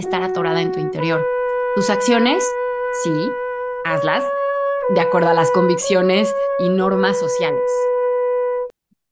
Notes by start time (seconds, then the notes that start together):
0.02 F#4
0.97 B4
3.87 C#5
4.82 B4
5.81 C#5
6.80 B4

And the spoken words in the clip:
estar atorada en tu interior. Tus acciones, sí, hazlas de acuerdo a las convicciones y normas sociales